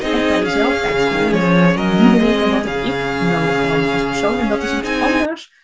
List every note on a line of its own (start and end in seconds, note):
0.00 0.42 C4
0.00 0.45 D#4
0.00 1.76 G#4
0.00 0.44 D#5
0.42 0.86 C#4
0.42 2.20 C#4
0.42 1.32 F5
0.90 1.11 C#3
1.11 1.32 D#3
1.32 1.75 F3
1.32 1.76 C#5
1.75 2.19 F#3
1.75 2.18 A#4
1.75 2.64 D#5
2.18 2.64 G#3
2.18 2.61 C4
2.18 5.25 G#4
2.61 4.39 C#3
2.61 4.80 C#4
2.61 4.59 F5
4.42 4.84 C#4
4.59 4.81 F#5
4.82 5.25 C4
4.82 5.25 D#4
4.82 5.25 G#5